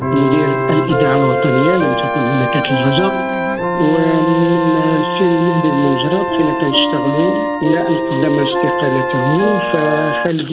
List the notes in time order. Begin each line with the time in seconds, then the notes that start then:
0.00 C3 E4 G4 C5
0.88 A3 F4 C5 F5
1.78 A#3 D5 G5
2.66 C4 E4 C5
3.57 F3 F4 A5
5.82 F4
6.28 E4
6.70 D4 D5 A#5
7.61 E4 G4 C5
8.50 F4 A5
9.37 A#3 D5 G#5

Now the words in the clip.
مدير الإذاعة الوطنية لم تكن هناك تلفزة. ومن السيد المهدي المنجرة بقينا كنشتغلوا إلى أن قدم استقالته فخالد